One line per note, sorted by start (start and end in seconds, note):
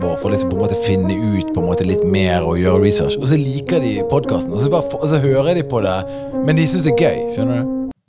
0.00 0.25 C#4
0.26 0.53 C4
0.54 1.03 A#3
1.03 1.55 D#4
1.57 1.83 A#3
1.86 2.08 G#3
2.08 2.61 F#3
2.64 3.17 G#3
3.17 3.67 C#3
3.67 3.93 C4
3.95 4.22 A#3
4.24 4.50 C4
4.50 4.72 G#3
4.72 5.24 C#4
5.25 5.78 C#3
5.79 6.31 C#4
6.32 6.84 C4
6.86 7.36 A#3
7.36 7.89 C4